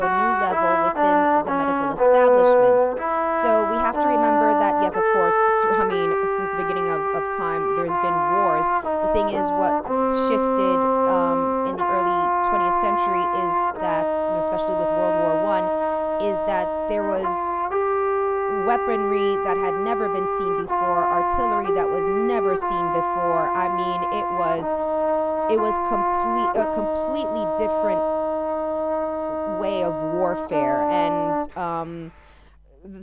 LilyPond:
\new Staff \with { instrumentName = "trombone" } { \time 4/4 \tempo 4 = 61 fis'8 e'8 d'8 cis'8 b4 e'4 | d'4 a'4 g'2 | f'4 dis'8 d'8 c'2 | f'2 dis'2~ |
dis'4. f'8 g'2~ | g'4 f'4 g'4 f'4~ | f'4 dis'4 f'4 dis'4~ | dis'2. d'4 | }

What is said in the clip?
a new level within the medical establishments. So we have to remember that, yes, of course, th- I mean, since the beginning of, of time, there's been wars. The thing is, what shifted um, in the early 20th century is that, and especially with World War One, is that there was uh, weaponry that had never been seen before, artillery that was never seen before. I mean, it was it was complete a completely different way of warfare and um, the